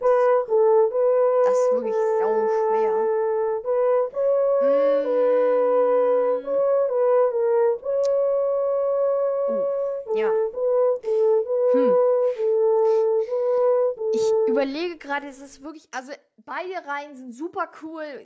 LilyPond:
\new Staff \with { instrumentName = "horn" } { \time 4/4 \tempo 4 = 131 b'4 a'4 b'2 | a'1 | b'4 cis''2 b'4~ | b'2 cis''4 b'4 |
ais'4 cis''2.~ | cis''2 a'4 b'4 | a'4 b'2 a'4~ | a'4 b'4. a'4. | }